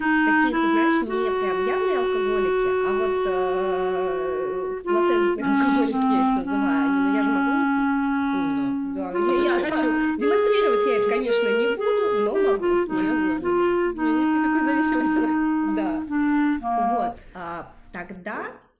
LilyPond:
\new Staff \with { instrumentName = "clarinet" } { \time 4/4 \tempo 4 = 112 dis'4 e'4 fis'2~ | fis'1~ | fis'4 f'4 cis'4 c'4 | cis'1~ |
cis'4 f'4 dis'4 gis'4~ | gis'4 ais'4 gis'4 g'8 f'8 | dis'4 f'4 dis'2~ | dis'2 d'4 ais4 | }